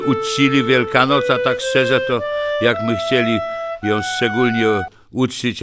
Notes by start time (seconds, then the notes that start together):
0.00 A4
1.08 B4
1.59 C5
2.17 D5
2.70 E5
3.81 F#5